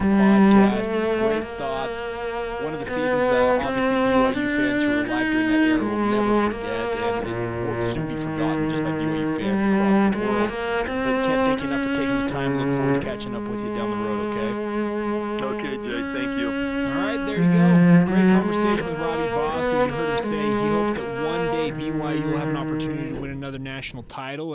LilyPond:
\new Staff \with { instrumentName = "cello" } { \time 4/4 \tempo 4 = 83 g4 a4 ais2 | b4 c'4 d'4 dis'4 | gis4 ais4 ais,4 dis4~ | dis4 g4 gis8 ais8 c'4 |
cis'4 cis4 gis2~ | gis2 cis'2 | f4 fis8 gis8 ais4 b8 ais8 | gis4 ais4 dis2 | }